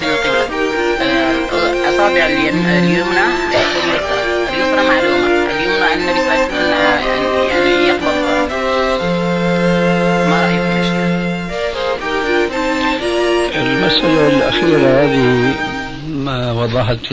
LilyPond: <<
  \new Staff \with { instrumentName = "violin" } { \time 4/4 \tempo 4 = 120 f''4 g''2 f''8 g''8~ | g''4 a''2. | g''2 f''4 g''4 | a''4 g''8 f''8 dis''4 f''4 |
g''8 f''8 e''4 f''2~ | f''1 | g''4 a''4 ais''4 g''4 | gis''2 g''2 | }
  \new Staff \with { instrumentName = "violin" } { \time 4/4 cis''8 c''8 ais'4 c''2~ | c''2. d''4~ | d''4 c''4. ais'4. | c''4 d''4 c''2 |
d''4 c''2.~ | c''2. d''8 c''8 | ais'4 c''4 d''4 ais'4 | c''4 ais'2. | }
  \new Staff \with { instrumentName = "viola" } { \time 4/4 ais'8 gis'8 g'8 f'8 e'4 f'4~ | f'8 e'8 f'2. | g'8 f'8 dis'4 f'4 dis'4~ | dis'4 d'4 g'4 f'4 |
d'4 g'4 a'2~ | a'2. ais'8 gis'8 | g'8 f'8 dis'4 f'4 dis'4~ | dis'4 f'4 dis'2 | }
  \new Staff \with { instrumentName = "cello" } { \time 4/4 ais4 dis'8 d'8 c'8 ais8 a8 ais8 | c'4 f4 f'8 e'8 d'8 c'8 | ais4 c'4 d'4 dis'4 | c'4 b4 c'4 d'4 |
b4 c'4 f2~ | f2. ais4 | dis'8 d'8 c'4 ais4 dis'8 d'8 | c'4 d'4 dis'2 | }
>>